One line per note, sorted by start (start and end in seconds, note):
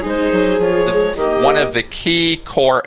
0.00 0.31 G#3
0.00 0.58 D#4
0.00 1.12 G#4
0.00 0.61 C5
0.31 0.58 F#3
0.58 1.14 F3
0.58 0.86 F4
0.58 1.16 C#5
0.86 1.14 G#3
1.16 1.72 D#3
1.16 1.75 A#3
1.16 1.73 G4
1.16 1.72 D#5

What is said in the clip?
is one of the key core